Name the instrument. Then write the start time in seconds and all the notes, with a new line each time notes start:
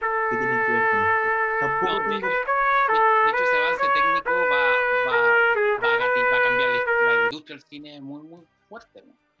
trumpet
0.01 A4
2.22 B4
2.46 C#5
2.88 A4
3.32 B4
3.78 C#5
4.25 B4
5.11 A#4
5.55 G#4
5.81 A#4
5.99 B4
6.86 A#4